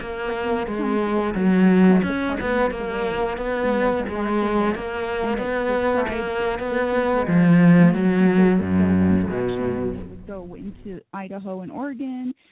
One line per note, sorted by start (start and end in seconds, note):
0.00 0.66 A#3
0.66 1.34 G#3
1.34 2.01 F#3
2.03 2.36 C#4
2.40 2.71 B3
2.71 3.37 A#3
3.37 4.04 B3
4.08 4.74 G#3
4.74 5.37 A#3
5.37 6.05 B3
6.08 6.59 A#3
6.59 7.26 B3
7.27 7.93 F3
7.93 8.60 F#3
8.60 9.28 F#2
9.28 9.95 B2